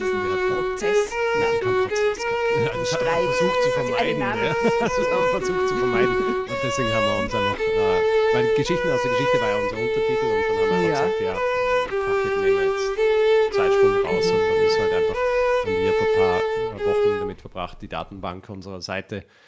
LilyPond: \new Staff \with { instrumentName = "violin" } { \time 4/4 \tempo 4 = 111 fis'4. gis'8 ais'4 fis'8 gis'8 | ais'4 b'2. | ais'4 b'4 fis'2 | cis''4. b'8 a'2 |
b'2 a'2~ | a'4 b'4 g'2 | a'4 g'4 a'2 | b'4 a'2 gis'4 | }